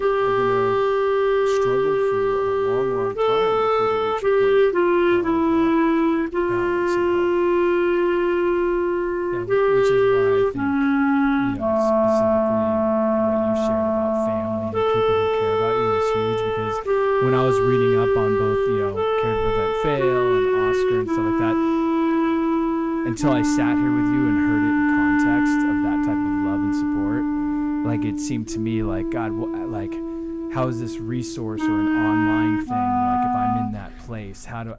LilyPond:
\new Staff \with { instrumentName = "clarinet" } { \time 4/4 \tempo 4 = 57 g'2. a'4 | g'8 f'8 e'4 f'2~ | f'4 g'4 cis'4 a4~ | a2 a'2 |
g'2 a'4 fis'4 | e'2 d'2~ | d'2. e'4~ | e'2 dis'4 b4 | }